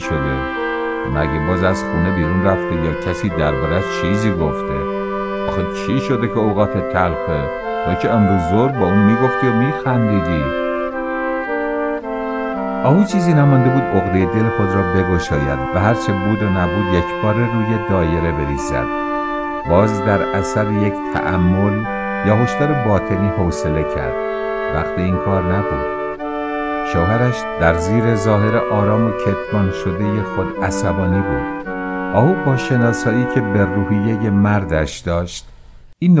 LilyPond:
<<
  \new Staff \with { instrumentName = "flute" } { \time 4/4 \tempo 4 = 55 c''2. e''4 | d''2 e''4 f''4 | g''4 e''8 d''8 c''8 d''8 e''4 | f''4 g''2 a''4~ |
a''1 | g''8 fis''8 e''8 d''8 e''4 d''4 | fis''4 e''4 d''4 cis''4 | b'4 ais'4 b'2 | }
  \new Staff \with { instrumentName = "oboe" } { \time 4/4 g'4 a'4. b'8 c''4 | b'2 c''2 | d''4 c''4 g'4 c''8 ais'8 | a'4 d''4 c''2~ |
c''4 d''4 e''4 d''4~ | d''2 cis''4 a'4 | d''4. cis''4 b'4 ais'8 | b'8 g'8 fis'2. | }
  \new Staff \with { instrumentName = "clarinet" } { \time 4/4 e'2 f'4 g'4~ | g'2. a'4 | g'4. f'8 e'8 d'8 c'4 | f'2 e'4 f'4~ |
f'2 g'4~ g'16 fis'8. | b'4 e'8 fis'8 g'4 fis'4 | a'4.~ a'16 g'16 fis'4 g'8 fis'16 e'16 | d'4 cis'8 d'16 e'16 d'2 | }
  \new Staff \with { instrumentName = "bassoon" } { \time 4/4 c'8 ais8 a8 g8 f4 e8 f8 | g2 c'8 b8 a4 | b4 c'4. ais8 a8 g8 | f4 ais4 c'4 f4 |
f'8 e'8 d'4 c'4 d'4 | g4 a2 d4 | d'4 a4 b4 e8 fis8 | g8 e8 fis4 b,2 | }
>>